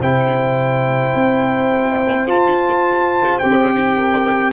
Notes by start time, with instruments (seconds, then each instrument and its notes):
0.00 tuba C3, trombone E4, horn C5, trumpet G5
1.14 tuba C4
2.26 tuba F4, trombone F4, trumpet A5
3.38 tuba C4, trombone G4, trumpet G5
3.96 horn A#4